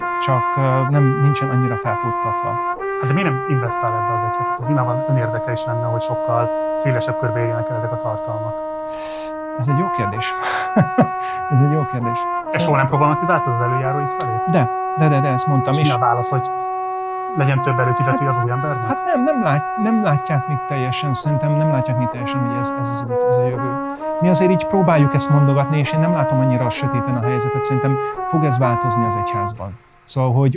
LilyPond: \new Staff \with { instrumentName = "trombone" } { \time 4/4 \tempo 4 = 65 f'4 g'4 f'4 g'4 | f'4 dis'2.~ | dis'2~ dis'8 f'8 fis'4~ | fis'4 f'8 dis'8 f'4 fis'4~ |
fis'2. f'4 | fis'2. dis'4 | cis'4 b8 cis'8 dis'4 cis'4 | dis'4 cis'8 gis'4 fis'8 f'4 | }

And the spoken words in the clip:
Csak nem, nincsen annyira felfuttatva. Hát de miért nem investál ebbe az egyház? Hát ez nyilván önérdekel is lenne, hogy sokkal szélesebb körbe érjenek el ezek a tartalmak. Ez egy jó kérdés. ez egy jó kérdés. Ezt soha nem problematizáltad az előjáróit felé? De, de, de, de ezt mondtam És is. mi a válasz, hogy legyen több előfizető Hát- az új embernek? Hát nem, nem, lát, nem látják még teljesen, szerintem nem látják még teljesen, hogy ez, ez az út, ez a jövő. Mi azért így próbáljuk ezt mondogatni, és én nem látom annyira a sötéten a helyzetet, szerintem fog ez változni az egyházban. Szóval, hogy,